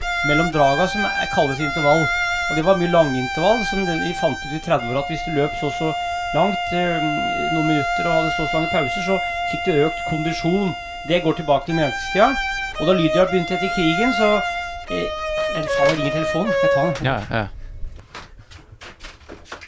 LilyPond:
\new Staff \with { instrumentName = "violin" } { \time 4/4 \tempo 4 = 113 f''4 g''2 f''4~ | f''4 g''2.~ | g''4 f''2.~ | f''1~ |
f''1~ | f''2 g''2 | dis''4 f''2. | dis''4. cis''8 dis''4 cis''4 | }